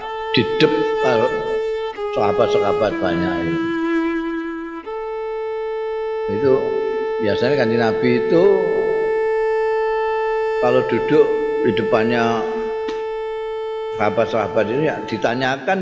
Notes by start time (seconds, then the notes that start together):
0.00 A4
1.96 G#4
2.90 E4
4.84 A4